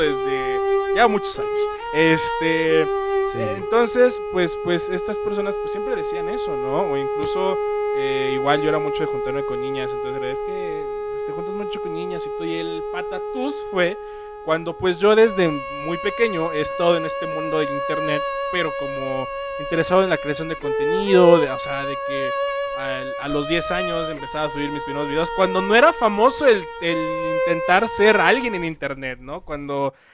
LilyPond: \new Staff \with { instrumentName = "violin" } { \time 4/4 \tempo 4 = 67 g'4. gis'8 ais'4 g'4 | gis'1~ | gis'1~ | gis'1~ |
gis'4 cis''2.~ | cis''2. a'8 b'8 | cis''2 dis''4 ais'4~ | ais'2 c''4 ais'4 | }